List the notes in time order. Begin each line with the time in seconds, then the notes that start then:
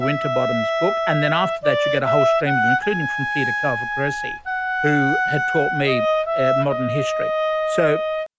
0.00 E5
1.61 D5
2.03 E5
2.44 F#5
2.80 G#5
4.44 F#5
5.85 D#5
6.25 E5
6.67 D#5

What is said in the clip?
Winterbotham's book. And then after that, you get a whole stream of them, including from Peter Calvocoressi, who had taught me uh, modern history. So